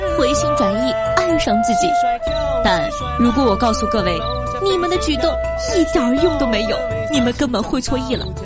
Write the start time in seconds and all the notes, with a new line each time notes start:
0.00 D5
0.71 E5
1.45 F5
2.19 E5
2.90 D5
5.12 E5